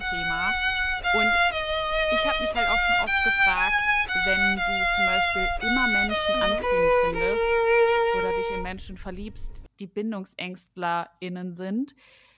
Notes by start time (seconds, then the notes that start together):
0.00 F#5
1.03 F5
1.51 D#5
2.55 F5
3.06 G5
3.55 G#5
4.08 F#5
4.56 F5
5.60 F#5
6.09 D#5
6.62 B4
7.14 A#4